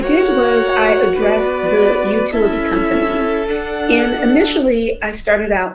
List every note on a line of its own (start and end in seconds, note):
0.00 1.16 A#3
0.00 2.31 F#4
0.00 1.14 C#5
0.00 1.18 F#5
1.14 2.34 B3
1.14 2.30 B4
1.14 2.32 D5
2.31 3.47 C#4
2.31 3.46 E4
2.31 4.61 A4
2.31 3.47 E5
3.47 4.62 D4
3.47 4.64 D4
3.47 4.64 F#5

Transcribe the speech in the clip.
did was I addressed the utility companies and initially, I started out